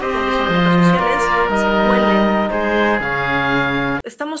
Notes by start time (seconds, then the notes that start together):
0.00 C4 G4 C5 D#5
0.48 F3 F4
0.98 A#3 A#4 D5
1.48 G3 D#4 D#5
2.50 G#3 G#4 C5
2.99 C#3 C#4 F5